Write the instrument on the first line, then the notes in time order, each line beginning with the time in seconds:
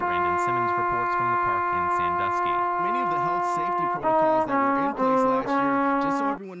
trombone
0.00 F4
4.03 D#4
4.47 C#4
4.97 C4
5.45 C#4